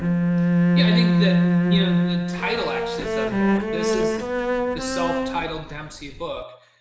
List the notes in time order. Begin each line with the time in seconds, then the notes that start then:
0.00 F3
2.38 A#3
3.03 A3
3.31 G3
3.60 A3
4.19 B3
4.77 C4